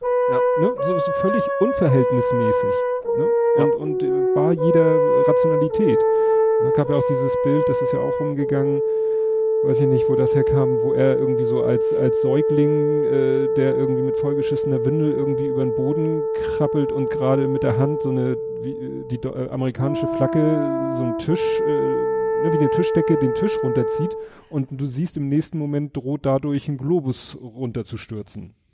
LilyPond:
\new Staff \with { instrumentName = "horn" } { \time 4/4 \tempo 4 = 79 b'4 cis''4. b'4. | ais'4 fis'4 b'4. a'8~ | a'4 b'2 a'4~ | a'1~ |
a'1~ | a'1~ | a'2 e'2 | a'1 | }